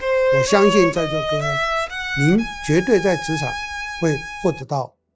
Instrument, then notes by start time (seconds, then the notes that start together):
violin
0.00 C5
0.46 C#5
0.95 D#5
1.41 E5
1.89 F#5
2.38 G#5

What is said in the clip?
我相信在座各位，您绝对在职场会获得到